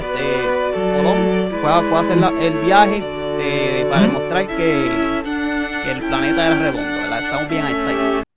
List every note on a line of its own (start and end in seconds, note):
0.00 0.72 B3
0.00 1.50 F#4
0.00 0.72 B4
0.00 2.23 D5
0.72 1.50 F#3
0.72 1.47 A4
1.50 2.27 G#3
1.50 2.96 E4
1.50 2.23 B4
2.23 3.00 A3
2.23 7.85 A4
2.23 2.98 C#5
2.96 4.50 D3
2.96 4.46 F#4
2.96 4.48 D5
4.48 5.24 C#4
4.48 5.23 E4
4.48 5.23 E5
5.24 5.99 D4
5.24 6.00 D4
5.24 6.00 F#5
6.00 6.74 C#4
6.00 6.73 E4
6.00 6.76 G5
6.73 7.48 D4
6.73 7.49 D4
6.73 7.48 F#5
7.48 8.23 A3
7.48 8.23 C#4
7.48 8.23 E5
7.88 8.23 G4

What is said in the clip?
Este, Colón fue a, fue a hacer el viaje de, para demostrar que, el planeta era redondo, ¿verdad? Estamos bien hasta ahí.